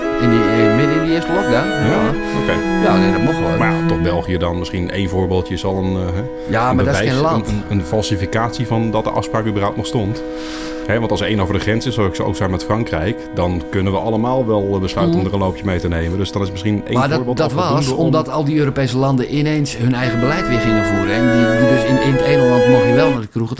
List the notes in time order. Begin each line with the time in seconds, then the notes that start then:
0.00 C#4 E4 G#4 E5
1.06 B3 D#4 B4 F#5
1.62 A3
2.10 G#3 E4 G#5
2.63 F#3
3.17 E3
4.22 B3 D#4 F#5
19.99 G#3 E4 E5
21.05 A3 F#5
21.11 C#5
21.61 G#5
21.87 A5
22.10 B3 B4 G#5
22.66 C#4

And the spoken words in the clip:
In die, midden in die eerste lockdown. Ja, oké. Ja, nee, dat mocht wel. Maar ja, toch België dan misschien één voorbeeldje is al een, ja, maar dat is geen land. Een, een, falsificatie van dat de afspraak überhaupt nog stond. Hè, want als er één over de grens is, zoals ik ook zijn met Frankrijk, dan kunnen we allemaal wel besluiten om mm. er een loopje mee te nemen. Dus dat is misschien één maar voorbeeld. Dat, dat was omdat al die Europese landen ineens hun eigen beleid weer gingen voeren. En die, dus in, in het ene land mocht je wel naar de kroeg, het